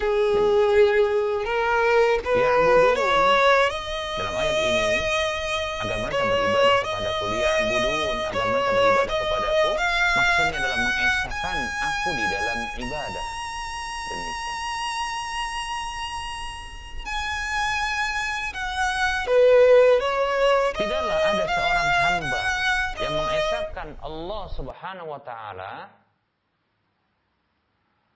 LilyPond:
\new Staff \with { instrumentName = "violin" } { \time 4/4 \tempo 4 = 81 gis'2 ais'4 b'4 | cis''4 dis''2.~ | dis''16 cis''4 dis''2 cis''8.~ | cis''16 dis''4 f''4 fis''4 gis''8.~ |
gis''4~ gis''16 ais''2~ ais''8.~ | ais''2. gis''4~ | gis''4 fis''4 b'4 cis''4 | dis''4 f''4 fis''4 dis''4 | }